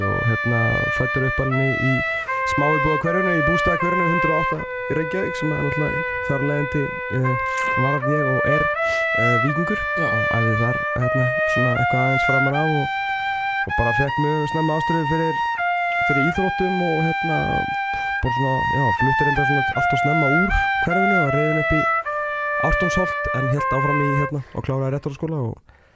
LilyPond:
\new Staff \with { instrumentName = "trumpet" } { \time 4/4 \tempo 4 = 79 d''2 e''4 c''4 | d''4 c''4 b'2~ | b'4. c''4 d''4 e''8~ | e''8 d''2 dis''4 f''8~ |
f''8 g''4. gis''8 ais''4.~ | ais''8 f''4 g''2~ g''8 | ais''4 a''8 g''8 f''4 g''8 f''8 | e''4 d''2 c''4 | }